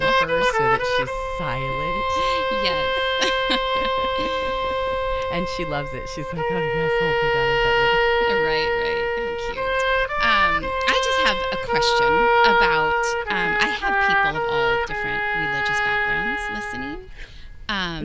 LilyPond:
\new Staff \with { instrumentName = "oboe" } { \time 4/4 \tempo 4 = 113 c''8 b'8 a'8 b'8 c''2~ | c''1~ | c''1 | ais'1~ |
ais'2 c''4 d''4 | c''2 ais'2~ | ais'4 gis'4 g'4 ais'4 | gis'1 | }